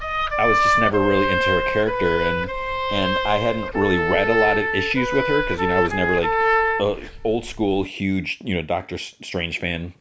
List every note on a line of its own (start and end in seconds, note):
0.00 0.30 D#5
0.30 0.92 D5
0.92 1.86 C5
1.86 2.47 B4
2.47 3.72 C5
3.73 4.95 A4
4.95 5.57 B4
5.57 5.88 A4
5.89 6.21 G#4
6.22 6.84 A4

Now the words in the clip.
I was just never really into her character and and I hadn't really read a lot of issues with her because you know I was never like a old school huge you know Doctor Strange fan,